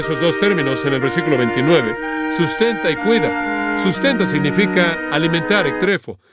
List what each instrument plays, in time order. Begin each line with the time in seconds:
0.00 cello D#4, clarinet G4, trumpet A#4 D#5
0.96 cello D4, clarinet F4, trumpet F5
1.95 cello D#4, clarinet D#4, trumpet G5
2.94 cello A#3, clarinet D4, trumpet F5
3.44 cello G#3
3.93 cello F#3, clarinet D#4, trumpet D#5
4.43 clarinet D4
4.91 cello B3, clarinet D#4
5.42 trumpet G#4